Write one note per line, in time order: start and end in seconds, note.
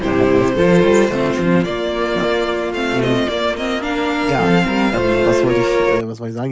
0.00 0.57 C3
0.00 0.56 E4
0.00 0.55 G4
0.00 1.63 C5
0.55 0.83 F3
0.55 1.10 F4
0.55 1.09 A4
0.83 1.08 G3
1.08 1.36 A3
1.08 1.64 C4
1.08 3.82 F4
1.38 1.66 F3
1.63 2.74 A#3
1.63 2.72 A#3
1.63 2.72 D5
2.72 3.27 A3
2.72 3.29 C4
2.72 3.01 F5
3.01 3.28 D#5
3.28 4.37 A#3
3.28 3.57 A#3
3.28 3.56 D5
3.56 3.81 C4
3.56 3.82 D#5
3.81 4.35 D4
3.81 4.37 A#4
3.81 5.45 F5
4.37 4.65 F3
4.37 4.92 C4
4.37 4.64 A4
4.66 4.94 G3
4.66 4.92 A#4
4.92 5.47 A3
4.92 6.01 F4
4.92 5.46 C5
5.46 6.01 A#3
5.46 6.00 A#4
5.46 6.01 C#5